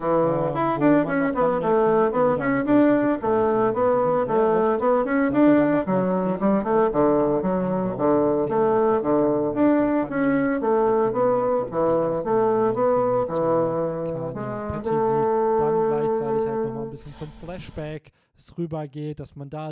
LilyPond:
\new Staff \with { instrumentName = "bassoon" } { \time 4/4 \tempo 4 = 113 e4 e'8 d'8 cis'8 b8 a4 | b8 cis'8 d'4 a4 b4 | a4 b8 cis'8 d'4 fis4 | g8 a8 d4 fis4 d4 |
a4 d4 d'4 cis'4 | a4 b4 e4 a4 | b4 e2 gis4 | a1 | }